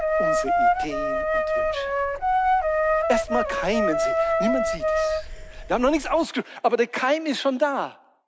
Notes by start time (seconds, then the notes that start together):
0.00 D#5
0.45 F5
0.74 F#5
0.89 D#5
1.73 C#5
2.19 F#5
2.61 D#5
3.02 E5
3.27 D#5
3.44 C#5
3.70 D#5
3.91 E5
4.79 D#5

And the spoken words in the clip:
unsere Ideen und Wünsche. Erstmal keimen sie. Niemand sieht es. Wir haben noch nichts ausgesprochen, aber der Keim ist schon da.